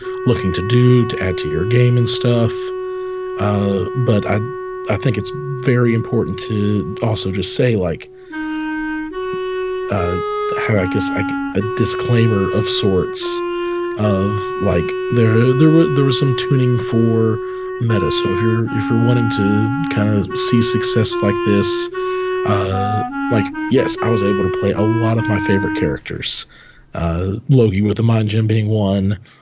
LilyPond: \new Staff \with { instrumentName = "clarinet" } { \time 4/4 \tempo 4 = 74 fis'1~ | fis'1~ | fis'2~ fis'16 dis'4 fis'8.~ | fis'16 gis'4 cis'4 fis'4.~ fis'16~ |
fis'16 f'4 fis'2~ fis'8.~ | fis'2 f'4 cis'4~ | cis'4 fis'4 f'4 fis'4 | b8 cis'8 dis'16 e'16 fis'4 e'8 dis'4 | }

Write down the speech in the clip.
looking to do to add to your game and stuff. Uh, but I I think it's very important to also just say like uh, how I guess a disclaimer of sorts of like there there were there was some tuning for meta. So if you're if you're wanting to kind of see success like this, uh, like yes, I was able to play a lot of my favorite characters. Uh, Loki with the mind gem being one.